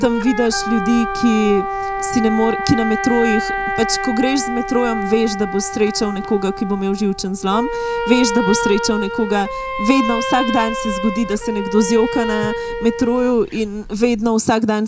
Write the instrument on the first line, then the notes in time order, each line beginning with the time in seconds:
oboe
0.00 A#4
0.24 G#4
0.49 G4
7.50 A#4
9.44 C5
11.39 A#4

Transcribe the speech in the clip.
Tam vidiš ljudi, ki, more, ki na metrojih, pač, ko greš z metrojem, veš, da boš srečal nekoga, ki bo imel živčen zlom, veš, da boš srečal nekoga. Vedno, vsak dan se zgodi, da se nekdo zjoka na metroju, in vedno, vsak dan